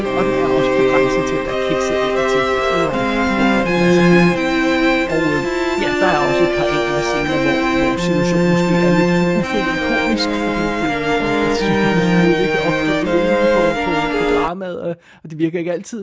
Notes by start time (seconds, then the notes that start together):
0.00 C3 D#4 G4 C5
1.45 C4 G4 C5 D#5
2.16 E5
2.58 A#3
2.91 G#3 C4 F5
3.28 G3
3.65 F3 F4 G#5
4.34 C4 E4 G5
5.08 F4 A5
5.44 E4
5.78 D4 D5
6.15 C4
6.52 A#3 G5
7.26 C4 E4 C5
7.96 F3 A5
8.02 F4
9.41 C4 D#4 G5
9.77 A#3
10.10 G#3
10.17 F5
10.87 A#3 D4 A#4
11.20 G#3
11.59 G3 D#4 G5
11.95 F3
12.30 D#3
12.67 C5
12.87 D5
13.04 G#3 C5 F5
13.73 A#3 D4 A#4
14.11 G#4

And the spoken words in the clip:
Og den er også på grænsen til at være kikset af og til. Nogle gange på grund af, at den er så billig. Og øh, Ja, der er også et par enkelte scener, hvor, hvor situationen måske er lidt sådan ufrivilligt komisk, fordi det, der, der er skruet lidt op for volumen på, på, på dramaet, og det virker ikke altid.